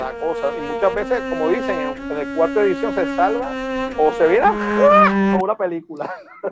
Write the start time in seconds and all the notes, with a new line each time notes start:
0.00 A#3
0.98 C4
1.97 C#4
3.42 C4
3.91 A#3
4.44 G#3
4.91 G3